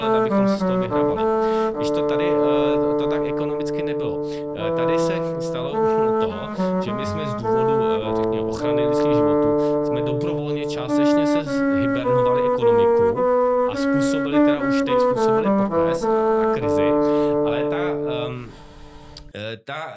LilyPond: \new Staff \with { instrumentName = "bassoon" } { \time 4/4 \tempo 4 = 105 a8 g8 fis8 d8 a4 d4~ | d1 | e2 a4 gis8 fis8 | gis4 a4 a,4 d4~ |
d2. d'4 | cis'4 b4 ais4 b4 | cis'4 d'8 cis'8 b8 a8 g8 e8 | a4 d2. | }